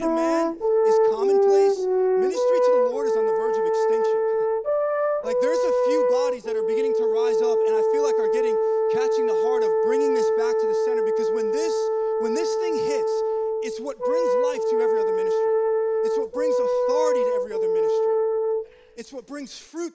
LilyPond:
\new Staff \with { instrumentName = "horn" } { \time 4/4 \tempo 4 = 103 e'4 a'4 g'4 fis'4 | b'4 a'2. | d''4 b'2 a'4~ | a'1~ |
a'1~ | a'1 | b'4 a'2. | b'2 a'2 | }